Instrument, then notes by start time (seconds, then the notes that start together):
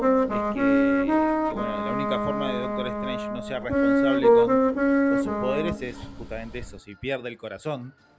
bassoon
0.00 C4
0.28 G#3
0.54 C#4
1.06 D#4
1.55 G#3
3.69 C#4
4.22 A#3
4.46 C4
4.75 C#4
5.24 G#3